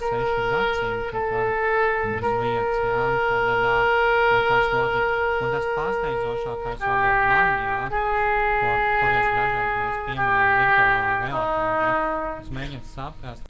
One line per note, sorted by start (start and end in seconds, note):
0.00 1.12 A#4
1.12 2.21 A4
2.21 6.74 A#4
6.80 7.90 G4
7.90 10.16 G#4
10.16 11.29 G4
11.31 12.44 D#4